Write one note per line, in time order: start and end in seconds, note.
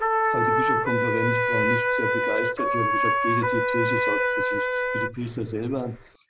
0.00 0.85 A4
0.85 2.56 B4
2.57 3.42 C#5
3.42 5.13 B4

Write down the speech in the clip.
Aber die Bischofskonferenz war nicht sehr begeistert. Die haben gesagt, jede Diözese sagt für sich, für die Priester selber.